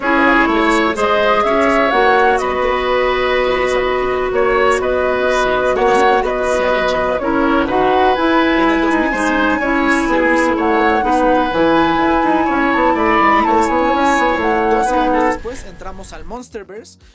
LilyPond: <<
  \new Staff \with { instrumentName = "flute" } { \time 4/4 \tempo 4 = 125 cis''2 dis''4 e''4 | fis''4 dis''2.~ | dis''4 cis''4 dis''2 | fis''4 dis''2 cis''4 |
fis''4 gis''2.~ | gis''2 fis''2 | gis''2~ gis''8 a''8 b''4 | a''8 gis''4. fis''2 | }
  \new Staff \with { instrumentName = "oboe" } { \time 4/4 gis'4 cis''4 c''4 cis''4~ | cis''4 b'2.~ | b'4 cis''4 b'2 | cis''4 b'2 ais'4 |
b'2. c''4 | cis''4 gis'4 cis''4 b'4~ | b'2 cis''4 d''4 | cis''2. b'8 a'8 | }
  \new Staff \with { instrumentName = "clarinet" } { \time 4/4 e'2 gis'2 | fis'1~ | fis'1~ | fis'2. e'4 |
fis'4 e'2 dis'4 | e'2. dis'4 | e'1~ | e'2. dis'4 | }
  \new Staff \with { instrumentName = "bassoon" } { \time 4/4 cis'4 a4 gis4 cis'4 | ais4 b2.~ | b4 ais4 b2 | ais4 b2 cis'4 |
dis'4 e'4. dis'8 gis4 | cis'4 b4 a4 b4 | e4 e'8 dis'8 cis'8 b8 a8 gis8 | a8 b8 cis'8 b8 a4 b4 | }
>>